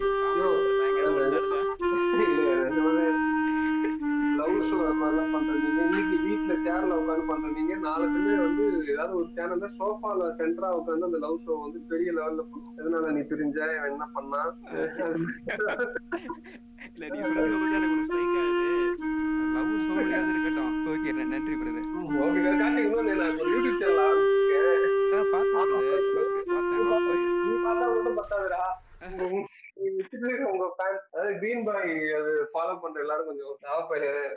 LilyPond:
\new Staff \with { instrumentName = "clarinet" } { \time 4/4 \tempo 4 = 68 g'2 f'4 dis'4~ | dis'8 d'8 dis'2.~ | dis'4 d'4 ais2~ | ais1~ |
ais2.~ ais8 dis'8~ | dis'8 f'4 dis'2~ dis'8~ | dis'4 d'4 dis'8 f'8 g'4~ | g'2 f'2 | }